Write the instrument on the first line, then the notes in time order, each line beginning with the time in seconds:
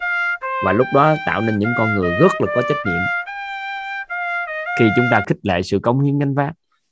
trumpet
0.00 F5
0.41 C5
0.79 G5
1.63 F5
2.01 D#5
2.44 D5
2.84 F5
3.26 G5
4.09 F5
4.46 D#5
4.65 F5